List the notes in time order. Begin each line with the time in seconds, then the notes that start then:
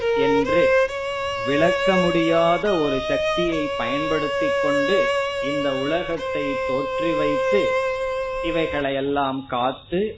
0.00 A#4
0.44 C5
0.88 C#5
2.66 D#5
3.51 C#5
6.18 C5